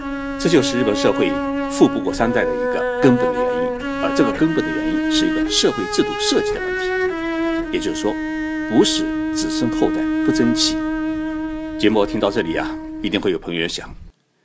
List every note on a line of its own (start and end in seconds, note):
0.00 2.18 C#4
2.18 3.80 B3
3.80 4.35 C#4
4.37 5.45 D#4
5.45 6.55 G#4
6.55 7.09 F#4
7.09 7.64 E4
7.64 13.09 D#4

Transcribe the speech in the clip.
这就是日本社会富不过三代的一个根本的原因，而这个根本的原因是一个社会制度设计的问题，也就是说，不是。子孙后代不争气。节目听到这里啊，一定会有朋友想：